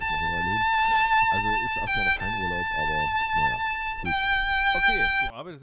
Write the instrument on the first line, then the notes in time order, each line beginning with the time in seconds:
violin
0.00 A5
1.86 G5
2.19 A5
4.04 G5